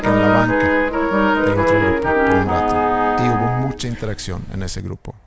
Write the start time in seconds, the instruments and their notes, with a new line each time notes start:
0.00 bassoon G3, clarinet D#4, oboe A#4, flute D#5
0.46 bassoon G#3, oboe G#4, flute B4
0.89 clarinet E4, oboe A#4, flute C#5
1.10 bassoon G3, clarinet D#4
1.34 bassoon G#3, flute B4
1.55 bassoon E3, clarinet E4, oboe G#4
1.79 bassoon C#3, flute A#4
2.01 bassoon D#3, clarinet D#4, oboe G4
2.14 clarinet C#4
2.26 flute G#4
2.42 bassoon G#2, clarinet B3, oboe D#4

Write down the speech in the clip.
que en la banca el otro grupo por un rato. Y hubo mucha interacción en ese grupo.